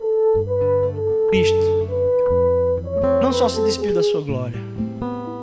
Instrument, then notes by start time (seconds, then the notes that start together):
horn
0.00 A4
0.46 B4
0.94 A4
1.88 B4
2.84 C#5
3.29 B4
3.54 A4
3.78 G#4